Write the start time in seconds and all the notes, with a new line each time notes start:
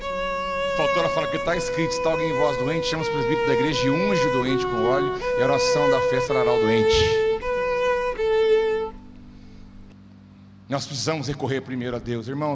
0.00 C#5
1.51 B4
2.98 A#4
3.72 B4
4.46 F#4
5.20 B4
6.28 A4
7.40 B4
8.16 A4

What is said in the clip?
Faltou ela falar que está escrito: está alguém em voz doente, chama os presbíteros da igreja e unge o doente com óleo, e a oração da fé sarará o doente. Nós precisamos recorrer primeiro a Deus, irmão.